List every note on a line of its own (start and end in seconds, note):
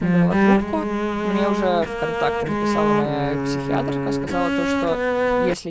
0.01 0.31 F3
0.31 0.60 G3
0.60 1.82 G#3
1.85 2.46 A#3
2.47 3.05 G#3
3.05 4.27 C#3
4.30 4.88 C#4
4.88 5.49 B3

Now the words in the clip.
не брала трубку. Мне уже в контакты написала моя психиатрка, сказала то, что если